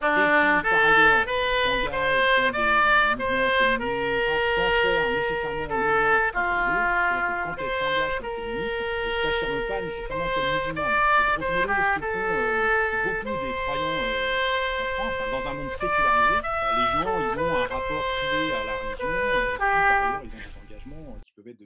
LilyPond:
\new Staff \with { instrumentName = "oboe" } { \time 4/4 \tempo 4 = 95 d'4 a'4 b'4 c''4 | d''4 c''4 ais'2~ | ais'4 a'4 f'2 | c''4 ais'2. |
c''4 d''4 c''8 g'8 a'4~ | a'4 c''2.~ | c''4 d''4 e''4 a'8 b'8 | c''2 b'4 g'4 | }